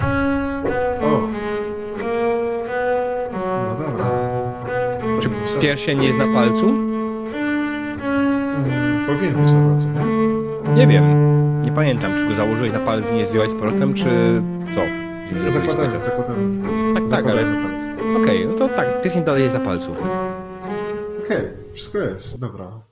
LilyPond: \new Staff \with { instrumentName = "double bass" } { \time 4/4 \tempo 4 = 90 cis'4 b8 a8 gis4 ais4 | b4 fis4 b,4 b8 a8 | gis4 a2 d'4 | cis'4 d'4 d4 a4 |
d2 d'4 c'8 ais8 | a8 g8 f4 e'4 f'4 | b8 g8 a4 d'4 a4 | b4 c'4 fis4 gis4 | }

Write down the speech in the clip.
O! No dobra. To Czy nie pierścień nie jest na palcu? Mm, powinien być na palcu, nie? Nie wiem. Nie pamiętam, czy go założyłeś na palec i nie zdjąłeś z powrotem, czy co? Z nim zrobiłeś Zakładałem, zakładałem, Tak, tak, ale na palcu. okej, no to tak, pierścień dalej jest na palcu. Okej, wszystko jest, dobra.